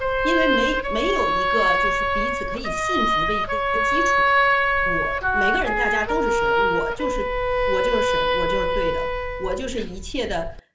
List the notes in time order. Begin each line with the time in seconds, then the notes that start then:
0.00 C5
0.83 C#5
2.64 D#5
3.47 C#5
5.21 F#4
5.64 G#4
6.07 A#4
6.98 B4